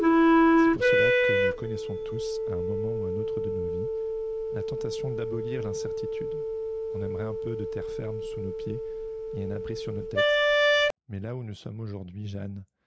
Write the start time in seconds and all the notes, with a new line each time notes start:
0.00 E4
0.79 B4
1.53 A4
10.15 D5